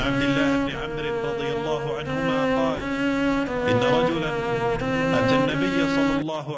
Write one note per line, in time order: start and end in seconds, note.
0.02 0.71 C#4
0.71 2.06 A#3
2.06 2.75 C4
2.80 3.46 C#4
3.46 4.12 B3
4.12 4.80 A#3
4.80 5.49 C4
5.52 6.21 C#4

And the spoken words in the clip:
عبد الله بن عمرو رضي الله عنهما قال إن رجلا أتى النبي صلى الله